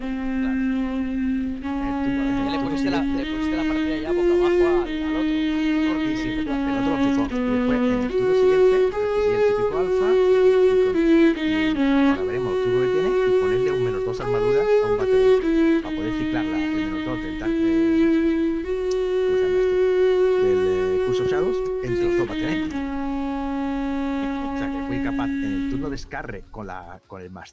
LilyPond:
\new Staff \with { instrumentName = "viola" } { \time 4/4 \tempo 4 = 74 c'2 cis'2 | dis'4 f'4 dis'2 | cis'4 b4 fis'4 gis'4 | fis'4. e'8 dis'8 cis'8 fis'4~ |
fis'4. gis'4 fis'8 e'8 dis'8~ | dis'4. e'4. fis'4~ | fis'2. f'8 dis'8 | cis'1 | }